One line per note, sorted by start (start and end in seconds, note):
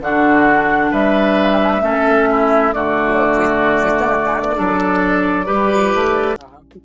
0.00 0.91 D3
0.00 1.81 D4
0.00 0.91 F#4
0.00 0.92 F#5
0.91 1.82 G3
0.91 1.81 B4
0.91 2.73 E5
1.81 2.73 A3
1.81 2.72 C#4
1.81 2.29 A4
2.30 2.74 E4
2.72 4.56 D3
2.72 4.54 A3
2.72 4.56 F#4
2.72 6.36 D5
4.55 5.48 F#3
4.55 5.45 D4
4.55 5.45 A4
5.45 5.94 G3
5.45 6.36 G4
5.45 6.36 B4
5.94 6.36 A3